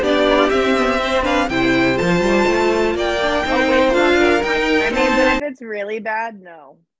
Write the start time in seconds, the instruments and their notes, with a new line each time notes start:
0.00 cello B3, viola D4, violin G4 D5
0.49 viola C4, cello C4, violin E5
0.76 viola B3
0.98 viola C4, violin C5
1.22 viola D4, violin B4 F5
1.49 cello C3, viola E4, violin C5 G5
1.95 viola F4, violin A5
2.01 cello F3
2.19 cello G3
2.47 cello A3
2.94 cello A#3, violin D5 G5
3.22 viola D4
3.44 cello C4, viola D#4, violin C5
3.90 cello D4, viola F4, violin F5
4.19 violin A#4
4.42 cello D#4, viola D#4, violin G5
4.90 cello C4, violin C5 A5